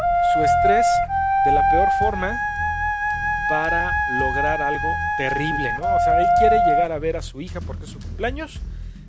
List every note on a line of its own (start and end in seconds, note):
0.00 1.05 F5
1.07 2.10 G5
2.10 5.78 G#5
5.80 6.86 F5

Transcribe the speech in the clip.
su estrés de la peor forma para lograr algo terrible, ¿no? O sea, él quiere llegar a ver a su hija porque es su cumpleaños